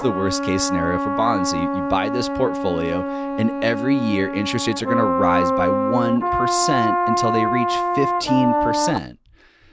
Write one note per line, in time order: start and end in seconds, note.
0.00 4.82 C#4
4.82 6.20 C4
6.20 8.24 F4
8.24 8.93 D4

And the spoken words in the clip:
the Worst Case Scenario for Bonds? So you, you buy this portfolio, and every year, interest rates are going to rise by 1% until they reach 15%.